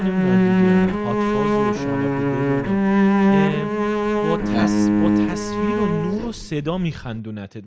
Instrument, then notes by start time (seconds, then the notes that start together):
cello
0.00 F#3
0.90 G#3
1.75 C#3
2.66 G3
3.51 G#3
4.41 G#2
5.30 G#3